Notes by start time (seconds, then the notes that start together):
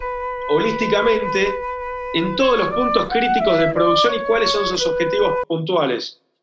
0.00 B4
2.39 C#5
2.71 D5
3.09 F#5
3.39 E5
3.74 D5
4.07 C#5
4.78 B4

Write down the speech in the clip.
holísticamente en todos los puntos críticos de producción y cuáles son sus objetivos puntuales,